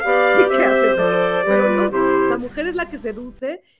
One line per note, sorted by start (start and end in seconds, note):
0.00 0.50 B3
0.00 0.98 G4
0.00 0.50 D5
0.00 0.47 F5
0.49 0.96 C4
0.49 1.44 C5
0.49 0.96 E5
0.96 1.44 F3
0.96 1.43 A4
0.96 1.92 D5
1.43 1.91 G3
1.43 1.65 G4
1.43 1.91 B4
1.65 1.88 F4
1.91 2.38 C3
1.91 2.39 E4
1.91 2.38 G4
1.91 2.39 C5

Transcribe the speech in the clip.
cree que hace eso, pero no. La mujer es la que seduce